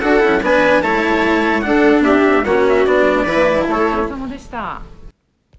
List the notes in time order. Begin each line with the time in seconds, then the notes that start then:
0.00 D4 F#4 A4 F#5
0.19 C#4 E4
0.41 B3 D4 B4 G#5
0.81 A3 E4 C#5 A5
1.60 D4 A4 F#5
2.03 G4 E5
2.44 A#3 C#4 F#4 F#5
2.68 E5
2.86 B3 D4 D5
3.23 E3 E4 B4
3.67 A3 A4 C#5